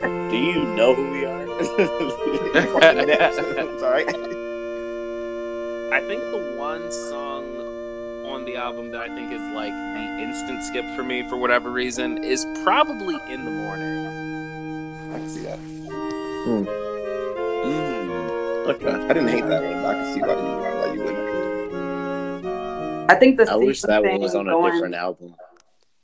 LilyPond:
<<
  \new Staff \with { instrumentName = "violin" } { \time 4/4 \tempo 4 = 83 c''2 d''4 dis''4 | f''4 d''2.~ | d''1~ | d''8 f''2.~ f''8~ |
f''8 g''2.~ g''8~ | g''2 ais''4 dis''4 | f''4 cis''4 dis''4 f''4 | dis''8 cis''8 c''4 cis''4 dis''4 | }
  \new Staff \with { instrumentName = "saxophone" } { \time 4/4 a'2 ais'2 | c''4 ais'2.~ | ais'1~ | ais'1~ |
ais'1~ | ais'2. c''4~ | c''4 ais'4 gis'2 | ais'4 gis'2 fis'4 | }
  \new Staff \with { instrumentName = "clarinet" } { \time 4/4 f'2. g'4 | f'1~ | f'1~ | f'8 d'2.~ d'8~ |
d'8 dis'2.~ dis'8~ | dis'2 g'4 gis'8 g'8 | f'2 dis'4 cis'4 | ais4 dis'4 cis'4 ais4 | }
  \new Staff \with { instrumentName = "tuba" } { \time 4/4 f2 ais4 a8 g8 | a4 ais2.~ | ais1~ | ais1~ |
ais8 dis'2 dis4.~ | dis2 dis'4 gis4 | a4 ais4 c'4 cis'4 | g4 gis8 fis8 f4 fis8 dis8 | }
>>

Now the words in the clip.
Do you know who we are? Sorry. I think the one song on the album that I think is like the instant skip for me for whatever reason is probably In the Morning. I can see that. mm, okay. I didn't hate that one, but I can see why you why you wouldn't. I think the I wish that sequencing was on a going- different album.